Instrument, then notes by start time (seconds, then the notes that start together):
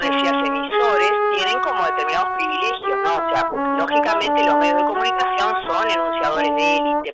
trombone
0.01 C#4
0.71 G#4
1.39 F#4
2.83 G4
3.16 E4
3.54 C#4
3.88 D4
4.06 E4
4.24 D4
4.93 F#4
5.65 E4
6.35 D4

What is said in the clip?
decías, emisores, tienen como determinados privilegios, ¿no? O sea, lógicamente los medios de comunicación son enunciadores de élite,